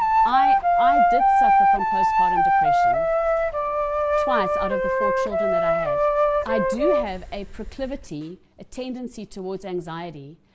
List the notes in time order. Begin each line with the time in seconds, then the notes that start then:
0.00 A5
0.31 G5
0.62 F5
1.19 G5
1.78 A5
2.36 G5
2.64 F5
2.93 E5
3.52 D5
4.69 C5
5.30 E5
5.85 D5
6.47 C5
6.78 D5